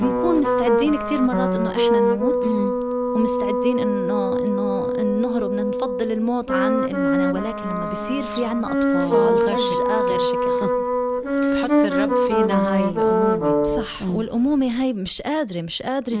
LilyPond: \new Staff \with { instrumentName = "bassoon" } { \time 4/4 \tempo 4 = 139 b,4 b8 ais8 gis4 fis4 | ais4 b2.~ | b1~ | b2. c'4 |
cis'4 gis2. | cis'4 ais4 b2~ | b2 cis'4 d'8 cis'8 | b8 a8 g4 a4 d4 | }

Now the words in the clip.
بنكون مستعدين كتير مرات إنه إحنا نموت مم. ومستعدين إنه إنه نهرب نفضل الموت عن المعاناة ولكن لما بيصير في عنا أطفال, أطفال غير فجأة غير شكل بحط الرب فينا هاي الأمومة صح مم. والأمومة هاي مش قادرة مش قادرة مم.